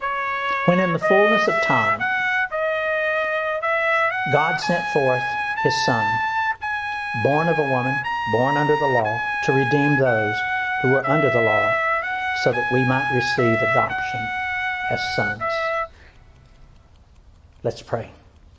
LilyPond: \new Staff \with { instrumentName = "trumpet" } { \time 4/4 \tempo 4 = 121 cis''2 dis''4 e''4 | fis''4 dis''2~ dis''16 e''8.~ | e''16 fis''4 gis''2 a''8.~ | a''4~ a''16 gis''2~ gis''8.~ |
gis''16 ais''2 gis''4.~ gis''16~ | gis''16 fis''2 e''4.~ e''16~ | e''16 fis''4 gis''4.~ gis''16 e''4 | fis''2. e''4 | }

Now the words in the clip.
When in the fullness of time, God sent forth his Son, born of a woman, born under the law, to redeem those who were under the law, so that we might receive adoption as sons. Let's pray.